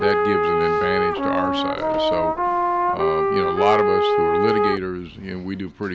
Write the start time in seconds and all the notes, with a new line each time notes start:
0.00 G#4
1.17 C#4
1.77 D#4
2.36 F4
2.98 G4
3.56 G#4